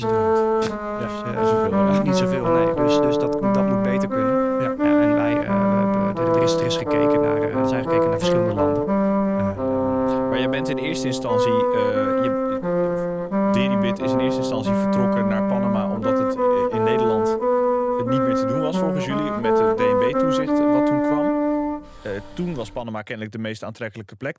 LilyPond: \new Staff \with { instrumentName = "bassoon" } { \time 4/4 \tempo 4 = 88 a4 gis4 a8 g8 fis8 e8 | d4 g4 c'4 d'4 | g4 e4 d4 c8 e8 | f8 d8 g4 c2~ |
c8 b4 c'4 f4 g8~ | g8 c4 g2 c'8 | b8 a4 b4 c'4 fis8 | gis8 a8 b8 c'8 d'2 | }